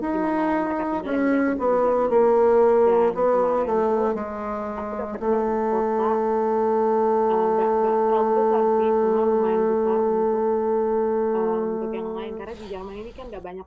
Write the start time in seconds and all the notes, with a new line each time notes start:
0.00 D#4
1.04 C#4
1.58 B3
2.09 A#3
3.14 B3
3.65 A3
4.14 G#3
5.19 A3